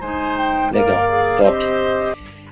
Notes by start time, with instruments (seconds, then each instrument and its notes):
0.00 bassoon G#3, clarinet D#4, oboe C5, flute G#5
0.37 flute G5
0.72 bassoon A#3, clarinet A#4, oboe D5, flute F5
1.09 clarinet G#4
1.43 bassoon C4, clarinet G4, oboe C5, flute D#5